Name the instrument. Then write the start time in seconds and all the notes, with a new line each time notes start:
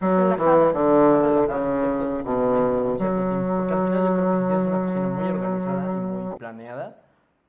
bassoon
0.01 F#3
0.37 E3
0.73 D3
1.48 C#3
2.24 B2
2.99 F#3